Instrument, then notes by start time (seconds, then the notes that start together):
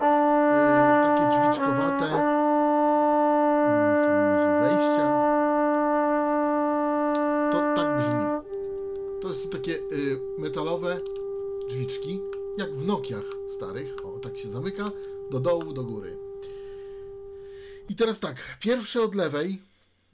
trombone
0.00 D4
1.56 C#4
2.15 D4
8.41 G4